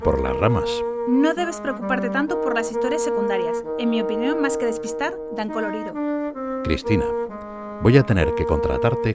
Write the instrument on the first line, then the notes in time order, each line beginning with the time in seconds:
bassoon
0.00 A#3
1.36 G#3
1.79 G3
2.26 D#3
2.72 A#3
3.62 D#3
5.47 D#4
5.93 D4
6.33 C4
6.83 A#3
7.28 G#3
8.19 A#3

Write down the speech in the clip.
por las ramas. No debes preocuparte tanto por las historias secundarias. En mi opinión, más que despistar, dan colorido. Cristina, voy a tener que contratarte